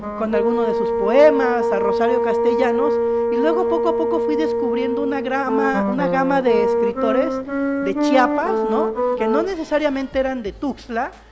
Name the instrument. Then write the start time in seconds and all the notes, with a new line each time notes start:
bassoon
0.00 G#3
0.30 A#3
5.45 A3
5.72 G3
5.95 F3
6.43 A#3
6.94 C4
7.46 C#4
7.94 D4
8.43 A3
8.94 B3
9.17 A3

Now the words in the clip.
con alguno de sus poemas, a Rosario Castellanos, y luego poco a poco fui descubriendo una, grama, una gama de escritores de Chiapas, ¿no? Que no necesariamente eran de Tuxtla,